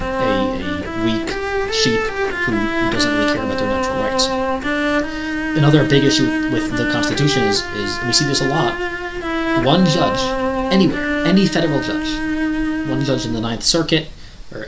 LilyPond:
\new Staff \with { instrumentName = "cello" } { \time 4/4 \tempo 4 = 143 c'4. d'8 e'4 g'4 | a'4 g'8 f'8 e'4 d'4 | c'2. d'4 | dis'1 |
d'4 g'4 f'2~ | f'2 e'4 c'4~ | c'2 d'4 dis'4~ | dis'1 | }